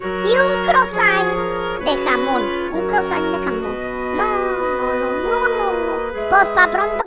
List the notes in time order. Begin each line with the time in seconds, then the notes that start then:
0.00 F#3 F#4 A#4 C#5
0.90 F3 G#4
1.36 A#4
1.79 C#3 F#4 B4
2.29 F4
2.72 F#2 F#4 A#4
3.60 B2 B4 D#5
4.56 B3
5.22 A#3
6.11 G#3 G#4 E5